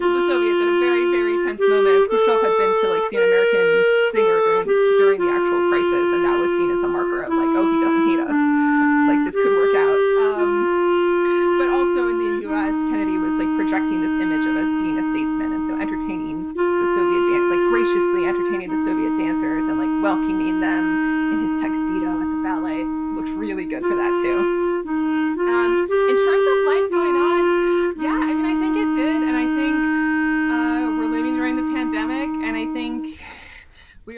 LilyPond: \new Staff \with { instrumentName = "clarinet" } { \time 4/4 \tempo 4 = 58 f'4. g'8 a'4 ais'4 | a'8 g'8 f'2 e'4 | d'4 g'4 f'2 | dis'1 |
f'2 dis'2~ | dis'2. f'4 | dis'8 f'8 g'4 f'4 dis'4~ | dis'1 | }